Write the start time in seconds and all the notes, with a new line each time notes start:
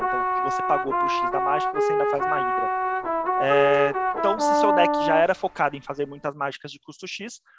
0.00 F#4
0.90 F4
1.31 F#4
1.74 G#4
2.19 F#4
3.04 E4
3.25 F#4
3.49 G#4
3.93 F#4
4.16 E4
4.37 D4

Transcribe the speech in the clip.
Então, o que você pagou para o X da mágica, você ainda faz uma Hidra. É, então, se seu deck já era focado em fazer muitas mágicas de custo X,